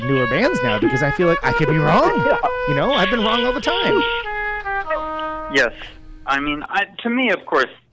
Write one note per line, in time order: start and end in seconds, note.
0.00 0.40 C#5
0.40 0.81 B4
0.82 1.19 G#4
1.19 1.39 C#5
1.42 1.61 A#4
1.61 2.01 B4
2.01 2.42 A#4
2.44 2.82 B4
2.82 3.19 C#5
3.19 3.59 B4
3.64 4.24 A#4
4.24 4.63 G#4
4.63 4.83 G4
4.83 5.64 D#4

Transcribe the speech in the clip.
newer bands now because I feel like I could be wrong. Yeah. You know, I've been wrong all the time. yes i mean I, to me of course